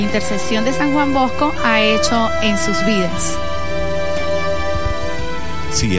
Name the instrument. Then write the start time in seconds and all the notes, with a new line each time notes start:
violin
0.00 C5
1.56 D5
2.06 E5
3.11 D5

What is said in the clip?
intercesión de San Juan Bosco, ha hecho en sus vidas. Sí,